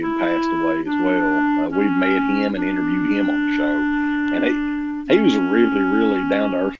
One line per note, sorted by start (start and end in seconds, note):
0.00 0.84 E4
0.84 1.69 D4
1.69 2.53 C#4
2.54 5.06 D4
5.06 6.75 C#4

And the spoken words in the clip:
had passed away as well. Uh, we'd met him and interviewed him on the show, and he he was a really, really down to earth